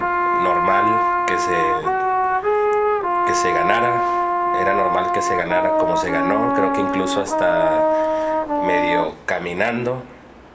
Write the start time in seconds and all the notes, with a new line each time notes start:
0.00 F4
1.83 F#4
2.43 G#4
3.02 F4
5.45 D#4
6.06 C#4
7.29 D#4
8.46 D4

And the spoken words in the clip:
normal que se que se ganara. Era normal que se ganara como se ganó. Creo que incluso hasta medio caminando.